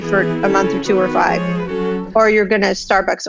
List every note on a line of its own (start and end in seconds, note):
0.00 0.42 E3
0.00 0.42 B3
0.00 0.83 E4
0.00 0.41 G#4
0.41 0.62 D#3
0.41 0.84 C#4
0.41 0.83 A4
0.62 0.83 C#3
0.83 1.26 D#3
0.83 1.24 B3
0.83 1.25 F#4
0.83 1.27 B4
1.24 1.68 F3
1.24 1.66 G#3
1.24 1.65 G#4
1.24 1.57 C#5
1.57 1.68 B4
1.65 2.12 F#3
1.65 2.09 C#4
1.65 2.07 F#4
1.65 2.10 A4